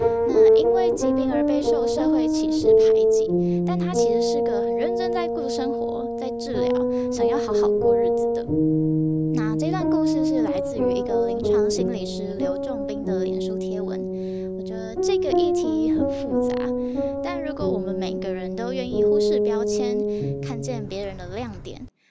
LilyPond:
\new Staff \with { instrumentName = "tuba" } { \time 4/4 \tempo 4 = 92 ais8 a8 ais8 c'8 d'8 ais8 dis'4 | a4 f4 ais2~ | ais2 b4 ais8 gis8 | ais4 dis2 dis'4 |
cis'8 b8 ais8 gis8 fis4 cis'4 | fis2. fis'8 f'8 | dis'8 cis'8 b4 cis'4 fis4~ | fis4 gis2 cis4 | }